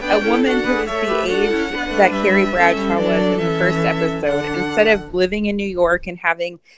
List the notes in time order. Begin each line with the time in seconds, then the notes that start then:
0.00 B3 D4 D5 G5
0.21 C#4 E4 A4
0.44 D4 F#4 F#5
0.63 G#4 B4
0.86 A3 A4 C#5 E5
1.07 G4 B4
1.27 D4 F#4 A4 F#5
1.49 C#4 E4
1.69 B3 D4 B4
1.89 A3
2.10 G3 E5
2.56 A3 C#4 A4
2.76 G3
2.97 F#3 D4 D5
3.38 E3 C#4 E5
4.23 D3 D4 F#5